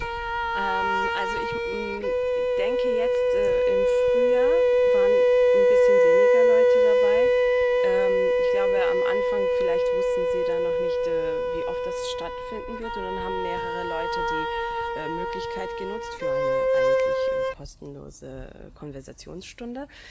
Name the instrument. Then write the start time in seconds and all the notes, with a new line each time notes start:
violin
0.00 A#4
2.02 B4
12.82 A#4
16.20 C5